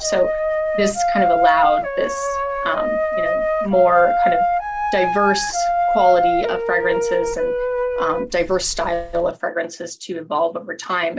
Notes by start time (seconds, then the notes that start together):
0.00 D#5
0.93 F5
1.83 C#5
2.74 D#5
3.70 F5
4.59 G#5
5.52 F5
6.43 A#4
7.36 B4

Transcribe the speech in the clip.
So, this kind of allowed this, um, you know, more kind of diverse quality of fragrances and um, diverse style of fragrances to evolve over time.